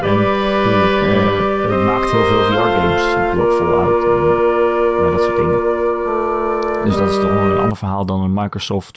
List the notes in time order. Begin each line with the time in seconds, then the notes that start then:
0.00 G3 G4 B4 D5
1.68 C4 C5 D#5
2.11 A#3
2.51 A3 F4 F5
3.34 A#3 A#4 D5
6.05 A3
6.88 G3 G4 D#5